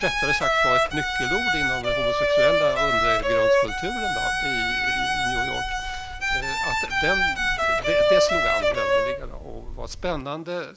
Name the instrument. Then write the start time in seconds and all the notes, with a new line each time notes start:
violin
0.00 G#5
0.40 E5
0.90 F#5
1.83 D5
2.76 E5
3.22 C#5
3.67 F#5
6.20 G5
6.42 A5
6.90 G5
7.35 F#5
7.57 E5
7.83 D5
8.28 E5
8.62 D5
8.74 C#5